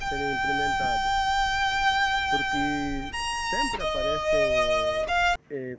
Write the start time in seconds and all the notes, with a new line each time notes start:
0.00 G5
3.12 A#5
3.80 D#5
5.08 F5